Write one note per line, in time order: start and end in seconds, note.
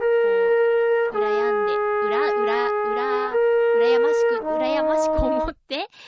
0.00 1.09 A#4
1.13 3.31 G#4
3.31 4.40 A#4
4.40 5.48 D#4